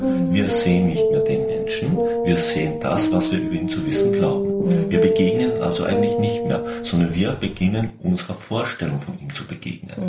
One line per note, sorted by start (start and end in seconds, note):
0.00 0.47 C4
0.47 0.93 A#3
0.93 1.92 A3
1.94 2.92 A#3
2.93 3.92 D#4
3.93 4.91 G3
4.91 5.89 A3
5.90 6.89 A#3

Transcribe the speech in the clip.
Mhm. Wir sehen nicht mehr den Menschen, wir sehen das, was wir über ihn zu wissen glauben. Mhm. Wir begegnen also eigentlich nicht mehr, sondern wir beginnen unserer Vorstellung von ihm zu begegnen.